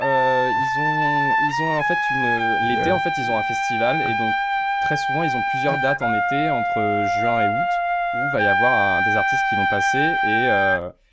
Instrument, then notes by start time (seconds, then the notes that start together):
trumpet
0.00 A5
1.49 A#5
1.79 G#5
2.38 G5
6.00 F5
8.38 G5